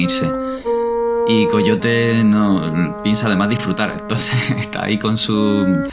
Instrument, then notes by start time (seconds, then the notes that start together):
bassoon
0.00 C4
0.64 A#3
1.78 G#3
5.31 C#4